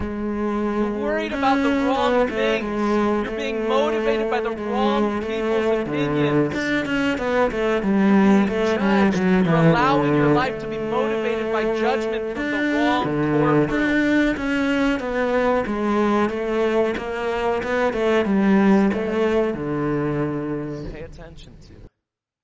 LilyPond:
\new Staff \with { instrumentName = "cello" } { \time 4/4 \tempo 4 = 92 gis2 cis'4 b8 a8 | gis4 a2 gis4 | a4 d4 d'8 cis'8 b8 a8 | g4 a8 g8 fis8 e8 d4 |
a2. d'4 | d4 d'4 cis'4 b4 | gis4 a4 ais4 b8 a8 | g4 a4 d2 | }